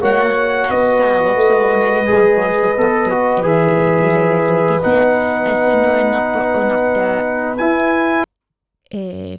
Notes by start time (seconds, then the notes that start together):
0.00 A#3 F#4 C#5 F#5
0.70 B3 B4 D#5
1.35 A3
2.05 G#3 G#4
2.76 B3 A4
3.10 F#4
3.42 E3 G#4 E5
4.82 B3 D#4 F#5
7.57 E4 G#5